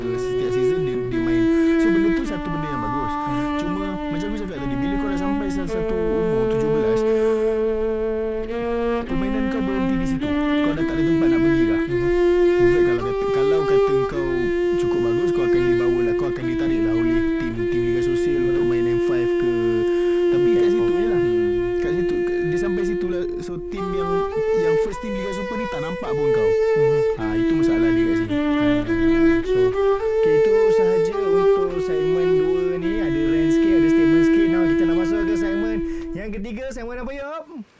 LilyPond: \new Staff \with { instrumentName = "viola" } { \time 4/4 \tempo 4 = 53 fis'4 e'4 d'2 | cis'4 a2~ a8 ais8 | c'4 d'8 e'4 f'4 g'8~ | g'8 f'2 e'4 f'8~ |
f'1~ | f'4 g'8 a'8 b'4 a'4 | e'4 d'8 e'8 fis'16 g'16 a'4 g'8 | fis'4 e'2. | }